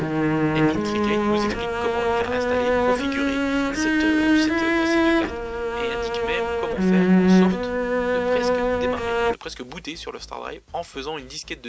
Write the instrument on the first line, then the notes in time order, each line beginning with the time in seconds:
cello
0.00 D#3
0.75 G#3
1.53 A#3
2.24 B3
2.99 C#4
3.74 D#4
4.49 E4
5.26 A#3
6.76 F#3
7.51 B3
8.97 A#3